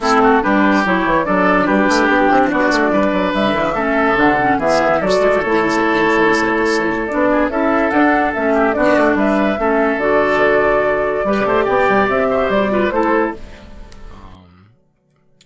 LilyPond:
<<
  \new Staff \with { instrumentName = "flute" } { \time 4/4 \tempo 4 = 144 a'4 b'4 cis''4 d''4 | b'4 g'4 d''2 | e''2 fis''4 e''4 | d''4 cis''2.~ |
cis''4 d''4 e''4 fis''4 | e''4 d''4 e''2 | d''1 | g''4 e''4 d''4 c''4 | }
  \new Staff \with { instrumentName = "oboe" } { \time 4/4 e'8 fis'8 g'2 a'4 | g'2 fis'4 b'4~ | b'4 a'2 gis'4 | a'1~ |
a'4. gis'8 a'2~ | a'8 g'8 fis'4 b'4 a'4~ | a'2. b'8 c''8 | d''4. c''4 b'8 a'4 | }
  \new Staff \with { instrumentName = "clarinet" } { \time 4/4 c'4 d'4 e'4 d'4~ | d'1~ | d'4 cis'4 d'8 cis'8 b4 | fis'4 e'2.~ |
e'4 d'4 e'4 d'4 | cis'4 d'2 cis'4 | fis'2. g'4~ | g'2~ g'8 f'8 e'4 | }
  \new Staff \with { instrumentName = "bassoon" } { \time 4/4 a4 g4 fis8 e8 fis4 | g8 a8 b8 c'8 b8 a8 g8 fis8 | g8 e8 a4 d4 e4 | fis8 gis8 a2.~ |
a4 b4 cis'4 d'4 | a4 b8 a8 g4 a4 | d2. g8 a8 | b8 g8 c'4 g4 a4 | }
>>